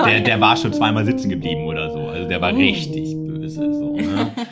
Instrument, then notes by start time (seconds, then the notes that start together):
tuba
0.00 F4
0.34 E4
0.70 D4
1.05 C4
1.43 A#3
2.85 D#3
3.56 D4